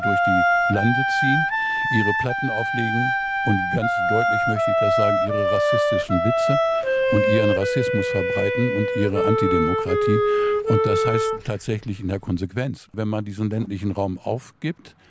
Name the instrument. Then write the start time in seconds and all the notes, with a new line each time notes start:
clarinet
0.00 F5
0.74 G5
1.49 A5
2.28 G5
3.79 F5
4.55 E5
5.28 D5
6.08 E5
6.83 C5
7.59 B4
9.12 A4
9.86 G#4
10.63 A4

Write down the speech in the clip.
durch die Lande ziehen, ihre Platten auflegen und ganz deutlich möchte ich das sagen, ihre rassistischen Witze und ihren Rassismus verbreiten und ihre Antidemokratie. Und das heißt tatsächlich in der Konsequenz, wenn man diesen ländlichen Raum aufgibt,